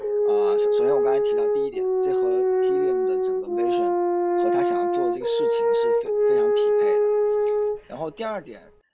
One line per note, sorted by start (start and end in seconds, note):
0.00 1.72 G#4
1.72 3.46 F#4
3.46 5.20 F4
5.21 6.05 A#4
6.05 7.79 G#4